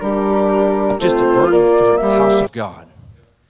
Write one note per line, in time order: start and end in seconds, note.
0.00 0.98 G3
0.00 0.99 D4
0.00 1.00 G4
0.00 0.99 A#4
0.98 1.47 A3
0.98 1.48 C4
0.98 1.99 F4
0.98 1.50 C5
1.48 2.47 A#3
1.48 1.99 A#3
1.48 1.96 D5
1.96 2.47 G3
1.96 2.47 G4
1.96 2.46 E5